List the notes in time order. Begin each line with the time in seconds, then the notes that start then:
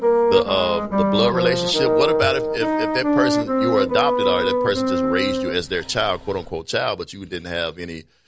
0.00 A#3
0.45 G#3
0.90 G3
1.31 F3
1.72 D#3
2.59 D#4
3.02 D4
3.46 C4
3.88 B3
4.72 C4